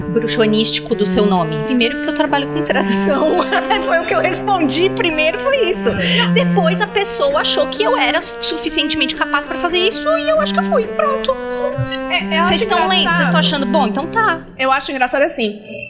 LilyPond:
\new Staff \with { instrumentName = "cello" } { \time 4/4 \tempo 4 = 133 d2 fis4 a4 | d'4 d4 g4 c'4~ | c'4 c2~ c16 c'8 b16~ | b16 a8 g8 f2 ais8.~ |
ais16 c'4 d'4 ais4 dis'8.~ | dis'16 d'8. c'8 a8 d'4 g4 | a4 b4 c'4 g4 | a8 g8 f4 g4 c4 | }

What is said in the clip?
bruxonístico do seu nome? Primeiro, porque eu trabalho com tradução. foi o que eu respondi primeiro, foi isso. Depois, a pessoa achou que eu era su- suficientemente capaz pra fazer isso e eu acho que eu fui. Pronto. É, Vocês estão lendo, vocês estão achando bom? Então tá. Eu acho engraçado assim.